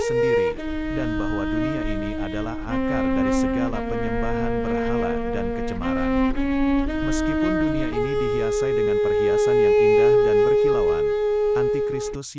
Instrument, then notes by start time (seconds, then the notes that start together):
viola
0.00 A#4
0.57 D#4
2.67 C4
3.72 A#3
5.81 C4
6.34 C#4
6.87 D#4
7.92 G#4